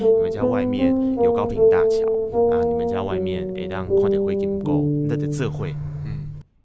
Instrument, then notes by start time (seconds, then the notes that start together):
tuba
0.00 A3
0.40 B3
0.78 C4
1.16 A#3
1.55 A3
2.33 A#3
3.09 F#3
3.88 G3
4.63 D3